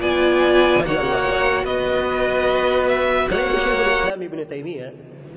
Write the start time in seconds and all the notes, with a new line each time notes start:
0.00 B3 F4 D5 G#5
0.82 A#3 F#4 C#5 F#5
1.63 B3 B4 D#5
2.87 E5
3.30 A#3 C#5 F#5